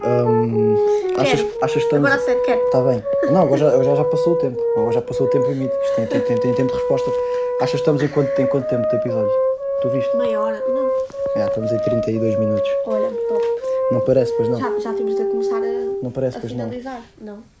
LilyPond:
\new Staff \with { instrumentName = "horn" } { \time 4/4 \tempo 4 = 119 gis'8 a'8 gis'4 fis'8 gis'8 ais'4 | b'2 cis''4 b'4~ | b'4 ais'4 b'4 cis''4 | b'1 |
cis''4 dis''4 c''4 cis''4~ | cis''4 c''4 cis''4 dis''4 | cis''4. c''8 ais'4 c''4 | ais'4 gis'8 g'2~ g'8 | }